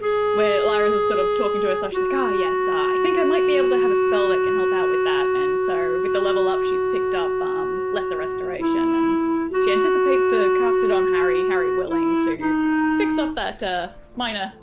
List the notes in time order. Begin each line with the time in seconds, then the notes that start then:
0.00 G#4
1.91 F#4
8.58 E4
9.50 F#4
11.87 E4
12.39 D#4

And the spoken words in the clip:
where Lyra was sort of talking to herself, she's like, "Ah, yes, uh, I think I might be able to have a spell that can help out with that." And so with the level up, she's picked up um, lesser restoration, and she anticipates to cast it on Harry. Harry willing to fix up that uh, minor